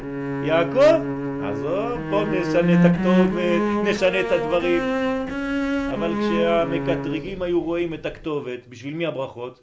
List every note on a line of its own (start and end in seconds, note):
0.00 1.95 C#3
1.95 2.61 D#3
2.61 2.94 F3
2.97 3.29 F#3
3.29 3.95 G#3
3.97 4.60 A#3
4.60 5.26 C4
5.30 5.94 C#4
5.94 6.58 G#3
6.58 7.24 C#3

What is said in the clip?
יעקב, עזוב, בוא נשנה את הכתובת, נשנה את הדברים. אבל כשהמקטרגים היו רואים את הכתובת, בשביל מי הברכות?